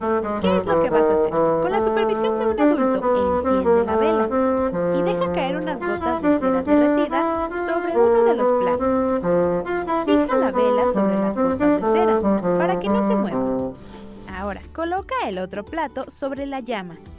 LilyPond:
\new Staff \with { instrumentName = "bassoon" } { \time 4/4 \tempo 4 = 140 a8 gis8 fis8 e8 dis4 e4 | a2 d'8 c'8 b4 | c'8 ais8 a4 c'4 f4~ | f4. f'8 e'8 d'8 c'8 d'8~ |
d'8 e'4 f'4 ais4 b8~ | b8 c'4 f4 f'8 e'8 d'8 | c'8 b4 g4 c'8 d'8 a8~ | a8 g8 f4 g4 c4 | }